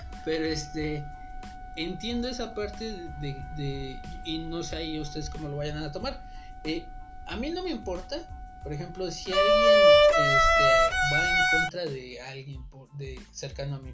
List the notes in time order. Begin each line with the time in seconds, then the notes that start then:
0.00 F#5
9.32 D5
10.12 E5
10.91 F#5